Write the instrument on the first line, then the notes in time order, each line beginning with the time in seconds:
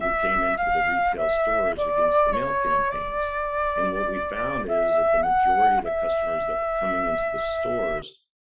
flute
0.00 E5
0.57 F5
1.16 E5
1.77 D5
2.32 C#5
2.90 D5
4.68 E5
5.22 F#5
5.84 E5